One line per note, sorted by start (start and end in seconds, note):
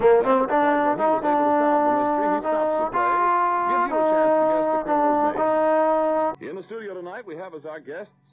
0.00 0.24 A#3
0.24 0.48 C4
0.49 0.98 D4
0.98 1.22 D#4
1.22 2.43 D4
2.43 2.91 D#4
2.93 3.90 F4
3.90 4.86 D#4
4.86 5.35 D4
5.37 6.34 D#4